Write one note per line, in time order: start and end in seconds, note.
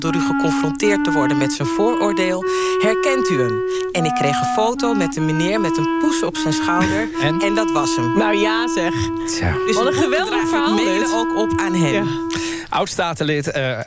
0.00 0.78 C#4
0.78 1.57 D4
1.59 2.38 E4
2.38 3.92 F#4
3.92 4.71 B3
4.73 5.12 C#4
5.14 5.51 D#4
5.51 6.30 E4
6.31 7.09 D#4
7.11 9.47 E4
9.48 10.27 F#4
10.27 12.64 E4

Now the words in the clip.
door u geconfronteerd te worden met zijn vooroordeel. Herkent u hem? En ik kreeg een foto met een meneer met een poes op zijn schouder. En, en dat was hem. Nou ja, zeg. Tja. Dus Wat een geweldig verhaal ik mede ook op aan hem. Ja. Oud-statenlid, uh,